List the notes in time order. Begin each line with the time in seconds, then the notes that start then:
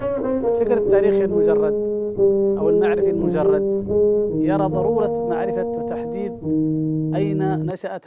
0.00 C#4
0.23 C4
0.42 A#3
0.63 G#3
0.87 G3
1.29 G#3
2.17 G3
2.59 G#3
2.97 G3
3.20 F3
3.41 G3
3.88 G#3
4.29 D#3
4.71 A#3
6.42 D#3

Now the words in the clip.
فالفكر التاريخي المجرد أو المعرفي المجرد يرى ضرورة معرفة وتحديد أين نشأت